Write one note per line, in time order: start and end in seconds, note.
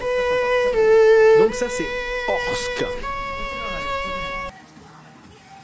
0.00 0.73 B4
0.73 1.48 A4
1.48 2.98 B4
3.02 4.49 C#5